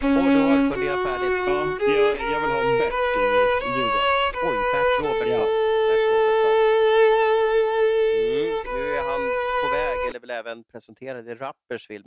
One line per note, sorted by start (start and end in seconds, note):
0.01 0.74 C#4
0.74 1.79 F#4
1.79 2.15 G#4
2.19 2.90 A#4
2.90 3.60 B4
3.60 4.32 C#5
4.33 5.02 B4
5.02 8.64 A4
8.65 10.10 B4